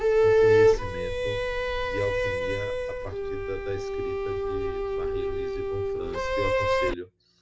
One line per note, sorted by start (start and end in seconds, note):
0.00 0.77 A4
0.77 3.08 B4
3.08 6.14 G4
6.14 6.91 C5